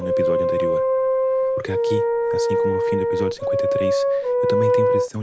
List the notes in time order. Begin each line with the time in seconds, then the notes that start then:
0.00 C5
1.66 A#4
3.38 C#5
4.23 B4